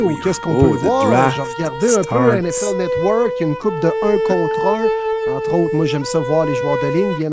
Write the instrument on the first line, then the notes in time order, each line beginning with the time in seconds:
violin
0.00 A#4
2.42 B4
3.62 A4
6.00 B4